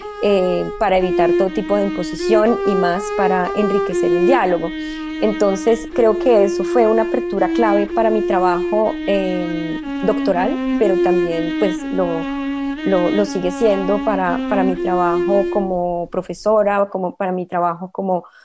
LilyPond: \new Staff \with { instrumentName = "viola" } { \time 4/4 \tempo 4 = 122 gis'2 f'4 dis'4~ | dis'8 f'8 g'4 gis'4 g'4 | f'4 dis'2. | f'2. e'4 |
f'2 dis'2 | cis'4 c'4 f'4 dis'4 | cis'2 dis'4 cis'4~ | cis'4 c'4 f'2 | }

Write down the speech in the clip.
Eh, para evitar todo tipo de imposición y más para enriquecer un diálogo. Entonces, creo que eso fue una apertura clave para mi trabajo eh, doctoral, pero también pues lo, lo, sigue siendo para, para mi trabajo como profesora, como para mi trabajo como